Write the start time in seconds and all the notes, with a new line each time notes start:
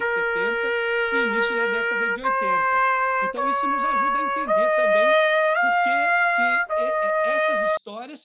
0.00 A#4
2.23 C5
3.36 C#5
4.47 D#5
5.55 F5
6.69 D#5